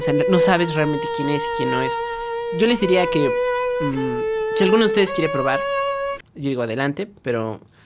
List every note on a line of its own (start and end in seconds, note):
0.00 0.54 B4
0.54 2.79 A#4
2.79 3.92 B4
3.95 5.05 A4
5.05 6.19 C#5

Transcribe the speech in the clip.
O sea, no sabes realmente quién es y quién no es. Yo les diría que mm, si alguno de ustedes quiere probar, yo digo adelante, pero